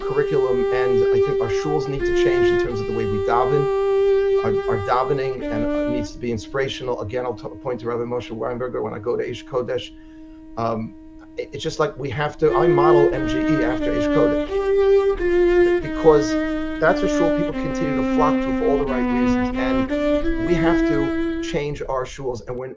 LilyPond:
\new Staff \with { instrumentName = "viola" } { \time 4/4 \tempo 4 = 89 g'2. f'4 | g'1 | d'4 dis'2.~ | dis'1~ |
dis'2~ dis'8 f'4 dis'8~ | dis'8 d'4 g'4 f'4 dis'8~ | dis'4 d'4 c'2 | b4 c'8 d'8 e'2 | }